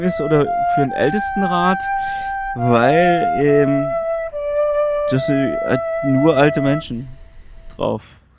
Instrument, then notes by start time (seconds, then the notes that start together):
flute
0.00 E5
0.44 F5
0.86 G5
2.57 F5
3.45 E5
4.31 D5
5.14 E5